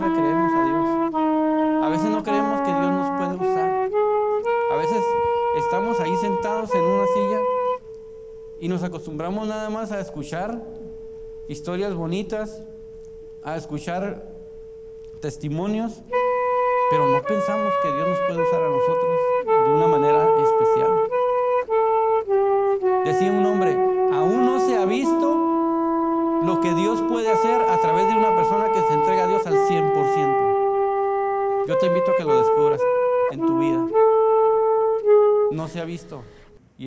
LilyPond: \new Staff \with { instrumentName = "saxophone" } { \time 4/4 \tempo 4 = 54 e'4 dis'4 cis'4 fis'8 gis'8 | ais'2 b'4 a'4~ | a'1~ | a'2~ a'8 b'4 cis''8~ |
cis''8 b'4 a'4. b'8 a'8 | g'8 fis'2 e'4.~ | e'8 a'2 g'4.~ | g'8 c''8 a'8 b'8 e'8 a'4 gis'8 | }